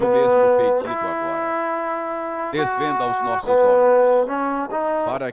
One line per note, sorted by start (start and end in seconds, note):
0.00 0.85 B3
0.85 2.57 E4
2.57 3.43 F#4
3.46 4.26 B3
4.26 4.69 C#4
4.71 5.14 D#4